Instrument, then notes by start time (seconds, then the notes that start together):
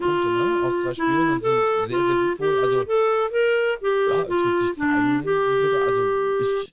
clarinet
0.00 F4
0.96 E4
1.40 A4
1.89 F4
2.38 G4
2.85 A4
3.31 A#4
3.81 G4
4.26 F4
4.76 D4
5.23 G4